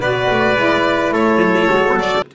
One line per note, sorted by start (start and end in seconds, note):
0.00 0.28 B3
0.00 0.56 F#4
0.00 1.12 B4
0.00 1.13 D5
0.30 0.55 A3
0.55 1.11 G#3
0.55 1.67 E4
1.11 1.67 A3
1.11 2.22 A4
1.11 1.98 C#5
1.67 1.95 G#3
1.67 2.22 F#4
1.95 2.22 F#3
1.95 2.22 D5